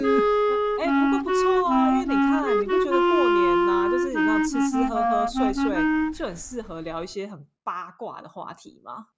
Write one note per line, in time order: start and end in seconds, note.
0.00 0.81 G#4
0.81 1.22 C#4
1.24 1.65 F#4
1.65 2.04 C4
2.04 2.42 C#4
2.42 2.63 G#4
2.65 2.86 F#4
2.88 4.10 F4
4.11 4.49 D#4
4.49 4.69 C#4
4.69 4.89 C4
4.91 5.32 A#3
5.32 5.52 C4
5.53 5.70 C#4
5.70 6.11 D#4